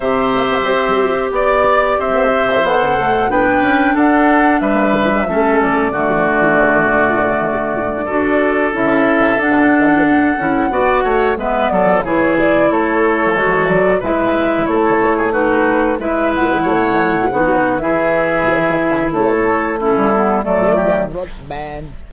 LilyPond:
<<
  \new Staff \with { instrumentName = "flute" } { \time 4/4 \tempo 4 = 91 e''2 d''4 e''4 | fis''4 g''4 fis''4 e''4~ | e''8 d''2.~ d''8~ | d''4~ d''16 e''4 fis''4.~ fis''16~ |
fis''4~ fis''16 e''8 d''8 cis''8 d''8 cis''8.~ | cis''8. d''8 e''4 cis''4 b'8.~ | b'16 e''8 fis''2~ fis''16 e''4~ | e''4 cis''4 a'4 d''4 | }
  \new Staff \with { instrumentName = "oboe" } { \time 4/4 c''2 d''4 c''4~ | c''4 b'4 a'4 b'4 | a'4 fis'2.~ | fis'16 a'2.~ a'8.~ |
a'16 d''8 cis''8 b'8 a'8 gis'4 a'8.~ | a'4~ a'16 b'4 a'8. gis'16 fis'8.~ | fis'16 b'4 cis''4 fis'8. gis'4~ | gis'4 a'4 e'4 a'8 g'8 | }
  \new Staff \with { instrumentName = "clarinet" } { \time 4/4 g'1 | a'4 d'2. | cis'4 a2.~ | a16 fis'4 e'4 d'4. e'16~ |
e'16 fis'4 b4 e'4.~ e'16~ | e'16 fis'4 e'2 dis'8.~ | dis'16 e'2 dis'8. e'4~ | e'2 cis'8 b8 a4 | }
  \new Staff \with { instrumentName = "bassoon" } { \time 4/4 c4 c'4 b4 c'4 | b8 a8 b8 cis'8 d'4 g4 | a4 d2.~ | d16 d'4 cis'4 d'4. cis'16~ |
cis'16 b8 a8 gis8 fis8 e4 a8.~ | a16 gis8 fis8 gis4 a4.~ a16~ | a16 gis4 a4 b8. e4~ | e4 a4~ a16 g8. fis4 | }
>>